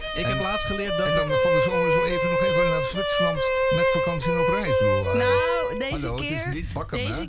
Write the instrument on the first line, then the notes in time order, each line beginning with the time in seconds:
violin
0.00 D#5
0.86 D5
1.28 C5
1.69 B4
2.08 C5
2.94 D5
3.35 C5
4.21 B4
4.65 C5
5.03 B4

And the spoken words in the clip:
Ik En- heb laatst geleerd dat En dan het- van de zomer zo even nog even naar Zwitserland met vakantie en op reis. Bedoel, eh, Nou, deze hallo, keer, niet bakken, deze hè?